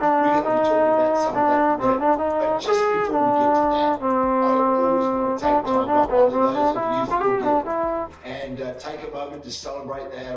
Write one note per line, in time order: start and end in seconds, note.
0.00 0.44 D4
0.44 1.33 D#4
1.34 1.78 D4
1.78 1.99 C4
1.99 2.17 D4
2.17 2.62 D#4
2.67 3.11 G#4
3.11 3.99 D4
4.00 5.41 C4
5.41 5.63 D4
5.65 5.86 C4
5.86 6.08 D4
6.09 6.31 B3
6.31 6.53 C4
6.54 6.74 D4
6.74 7.07 E4
7.10 7.20 F4
7.20 7.42 G4
7.42 7.65 D4
7.65 8.09 E4